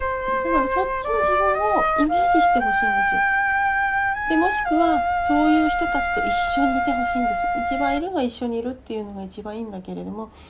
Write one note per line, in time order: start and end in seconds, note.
0.00 1.03 C5
1.04 1.54 D5
1.54 2.05 D#5
2.08 2.59 F5
2.59 4.14 G5
4.14 4.64 G#5
4.64 8.00 F5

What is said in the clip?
なのでそっちの自分をイメージしてほしいんですよ。でもしくはそういう人たちと一緒にいてほしいんです。一番いるのは一緒にいるっていうのが一番いいんだけれども